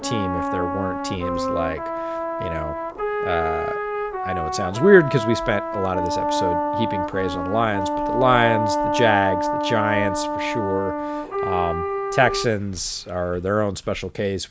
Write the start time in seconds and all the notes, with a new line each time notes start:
0.00 C#4
1.18 C4
1.76 E4
2.98 G#4
4.12 F#4
4.73 E4
5.91 D4
7.13 C#4
7.71 D4
11.31 G4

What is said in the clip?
team if there weren't teams like, you know, uh, I know it sounds weird because we spent a lot of this episode heaping praise on the Lions, but the Lions, the Jags, the Giants for sure. Um, Texans are their own special case.